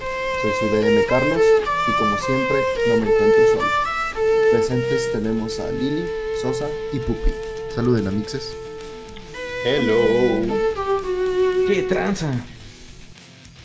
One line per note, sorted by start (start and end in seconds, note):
0.00 0.82 C5
0.82 1.08 A#4
1.08 1.35 C5
1.35 1.62 A4
1.65 2.20 D5
2.21 2.75 C5
2.75 3.03 A#4
3.05 3.59 A4
3.59 3.85 D5
3.85 4.12 E5
4.14 4.69 A4
4.70 5.24 A#4
5.24 9.34 A4
9.34 10.44 B4
10.48 10.75 A4
10.75 11.03 G4
11.03 12.13 F#4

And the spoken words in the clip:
Soy su DM Carlos y como siempre no me encuentro solo. Presentes tenemos a Lili, Sosa y Pupi. Saluden amixes. Hello. ¿Qué tranza?